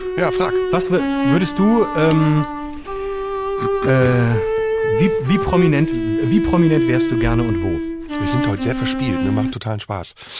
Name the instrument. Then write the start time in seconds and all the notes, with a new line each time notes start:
viola
0.00 F#4
0.96 C#4
1.39 D4
2.85 G4
4.30 A4
5.26 G4
5.47 F#4
5.71 E4
8.08 D4
8.57 C4